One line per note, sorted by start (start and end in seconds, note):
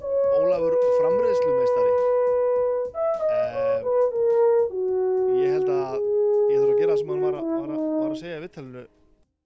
0.00 0.58 C#5
0.58 2.93 B4
2.94 3.20 E5
3.20 3.49 D#5
3.52 3.81 C#5
3.82 4.11 B4
4.11 4.70 A#4
4.70 5.87 F#4
5.89 7.06 G#4
7.06 7.36 F#4
7.37 7.64 E4
7.64 8.22 D#4